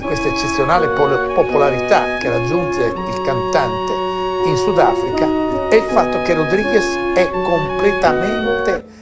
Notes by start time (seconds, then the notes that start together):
0.00 C#4 E4 C#5 G#5
0.73 A#3 F#4 F#5
1.28 G#5
1.48 B3 D#5
2.21 C#4 F4 C#5
2.94 F#3 F#4 A#5
4.40 F#4
4.72 F4
5.12 D#4 D#5
5.51 C#4
5.88 B3 G#5
6.61 C#4 F4 C#5
7.29 F#3 F#4 A5
7.69 G#5
8.05 B3 D#5 F#5
8.42 A#3 C#5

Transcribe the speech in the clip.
questa eccezionale pol- popolarità che raggiunge il cantante in Sudafrica è il fatto che Rodriguez è completamente